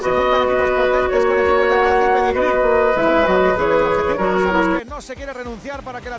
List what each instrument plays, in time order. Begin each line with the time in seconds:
0.00 bassoon B3, clarinet F#4, flute D#5, oboe D#5
0.47 oboe B4
1.08 bassoon A#3, flute C#5, oboe C#5
1.69 flute F#5
2.34 bassoon B3, oboe B4, flute D#5
2.62 bassoon A#3
2.95 bassoon G#3, clarinet E4, flute E5
3.24 bassoon F#3, clarinet F#4, flute D#5
3.55 bassoon E3, clarinet G#4, flute C#5
4.16 bassoon F#3, clarinet F#4, oboe A#4
4.49 clarinet E4